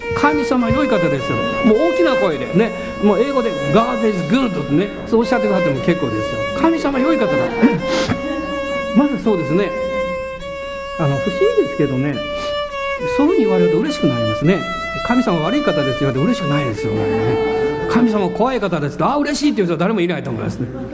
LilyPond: \new Staff \with { instrumentName = "violin" } { \time 4/4 \tempo 4 = 104 ais'4 c''4 cis''4 c''4 | cis''1~ | cis''4 c''4 cis''2 | c''4 ais'8 c''8 cis''2 |
c''2 cis''2~ | cis''4 d''4 cis''8 b'8 a'4 | d''4 e''4. d''4. | cis''4 a'2. | }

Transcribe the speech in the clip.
神様は良い方ですよと。もう大きな声でねもう英語で「God is good」ってねそうおっしゃってくださっても結構ですよ。神様は良い方だ。まずそうですね。あの不思議ですけどねそういうふうに言われると嬉しくなりますね。神様悪い方ですよって嬉しくないですよ。ね神様怖い方ですとああ嬉しいっていう人は誰もいないと思いますね。